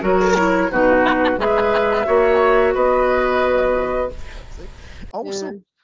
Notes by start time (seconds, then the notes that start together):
0.00 F#3 F#4 A#4 C#5
0.36 E4
0.70 B2 D#4 F#4 B4
1.37 G#3 G#4 B4 E5
2.05 A#3 F#4 C#5
2.73 B3 B4 D#5